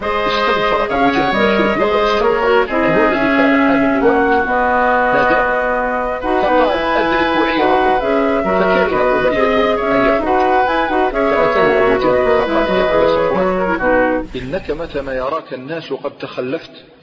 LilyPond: <<
  \new Staff \with { instrumentName = "flute" } { \time 4/4 \tempo 4 = 135 dis''2 f''8 fis''8 dis''4~ | dis''4 cis''4 dis''4 e''4~ | e''4 fis''4 dis''2~ | dis''2 fis''4 gis''4~ |
gis''4 fis''4 e''2 | dis''2 e''4 fis''4 | gis''8 fis''8 e''2 dis''4 | e''8 dis''4 cis''4. b'4 | }
  \new Staff \with { instrumentName = "oboe" } { \time 4/4 c''2 cis''2 | c''4 ais'4 gis'2~ | gis'4 fis'2.~ | fis'2 b'2~ |
b'2. ais'4 | b'4 dis''4 cis''4 b'4~ | b'4 cis''2 b'4~ | b'2~ b'8 ais'8 fis'4 | }
  \new Staff \with { instrumentName = "clarinet" } { \time 4/4 gis'2. ais'4 | gis'4. fis'8 e'8 dis'8 cis'4~ | cis'2 b2~ | b2 fis'8 dis'8 e'4~ |
e'4 fis'4 gis'4 fis'4~ | fis'4 gis'2 fis'4 | e'8 fis'8 gis'4 fis'2 | e'8 fis'8 gis'4 fis'8. e'16 dis'4 | }
  \new Staff \with { instrumentName = "bassoon" } { \time 4/4 gis2 cis'4 g4 | gis4 ais4 c'4 cis'4~ | cis'4 ais4 b2~ | b2 dis'8 b8 e'4~ |
e'4 dis'4 cis'4 fis4 | b4 c'4 cis'4 dis'4 | e'8 dis'8 cis'8 b8 ais4 b8 ais8 | gis8 fis8 e4 fis4 b,4 | }
>>